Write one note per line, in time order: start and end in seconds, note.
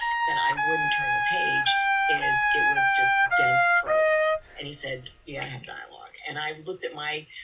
0.00 0.55 A#5
0.56 1.65 G#5
1.65 2.19 G5
2.20 2.74 G#5
2.74 3.29 G5
3.30 3.85 F5
3.86 4.40 D#5